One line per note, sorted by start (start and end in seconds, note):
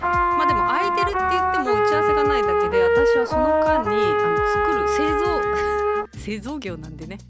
0.02 1.12 F4
1.12 1.65 F#4
1.65 2.71 G#4
2.71 3.26 A#4
3.30 3.85 D#4
3.85 6.05 G#4